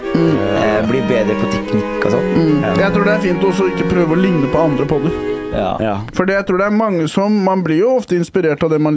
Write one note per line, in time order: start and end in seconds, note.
0.00 0.42 A#3
0.00 0.84 E4
0.00 0.41 G4
0.00 0.83 C#5
0.42 0.83 G#3
0.42 0.83 G#4
0.83 1.64 G3
0.83 2.45 D#4
0.83 1.66 A#4
0.83 1.23 D#5
1.25 1.62 C#5
1.62 2.04 G#3
1.62 3.26 G#4
1.62 2.44 B4
2.04 2.43 F#3
2.43 3.24 F3
2.43 4.08 C#4
2.43 2.86 C#5
2.86 3.26 B4
3.26 3.67 F#3
3.26 5.69 F#4
3.26 4.07 A#4
3.70 4.09 F3
4.07 4.87 D#3
4.07 4.48 B3
4.07 4.88 B4
4.51 4.89 C#4
4.87 5.68 B2
4.87 5.70 D#4
4.87 5.70 G#4